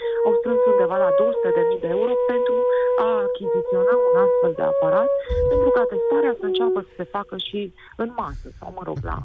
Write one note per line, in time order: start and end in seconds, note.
0.00 0.44 A#4
0.44 0.89 B4
0.89 1.33 C#5
1.33 1.79 A#4
1.81 3.41 B4
3.42 3.64 A#4
3.64 4.54 B4
4.54 5.23 C#5
5.26 5.91 B4
5.91 6.37 A#4
6.39 6.85 F#4